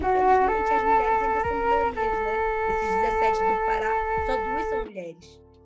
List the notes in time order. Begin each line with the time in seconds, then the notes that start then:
0.01 F#4
0.47 A4
1.43 A#4
1.95 A4